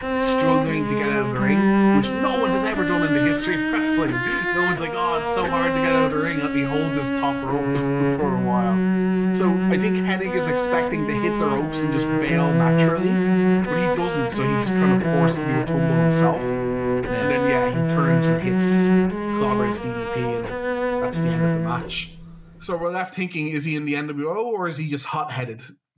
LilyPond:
\new Staff \with { instrumentName = "cello" } { \time 4/4 \tempo 4 = 88 c'4 gis4 g4 c'4 | d'4 dis'4 f'4 ais4 | c'4 cis'2 cis4 | fis2. b4 |
gis4 dis4 e4 fis4 | b8 ais8 gis8 fis8 e8 dis8 e4 | b,4 b4 e4 fis4 | gis4 ais4 b4 e4 | }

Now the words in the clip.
struggling to get out of the ring, which no one has ever done in the history of wrestling. No one's like, oh, it's so hard to get out of the ring. Let me hold this top rope for a while. So I think Hennig is expecting to hit the ropes and just bail naturally, but he doesn't. So he's kind of forced to do a tumble himself. Yeah. And then, yeah, he turns and hits clobbers DDP, and that's the end of the match. So we're left thinking, is he in the NWO or is he just hot headed?